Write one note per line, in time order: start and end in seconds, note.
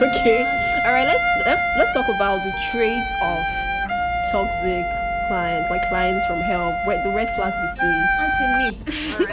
0.00 1.94 F5
1.94 3.87 G5
3.88 7.75 F5
7.78 8.70 G5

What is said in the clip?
okay. All right. Let's let's let's talk about the traits of toxic clients, like clients from hell. Where the red flags you see. Auntie me.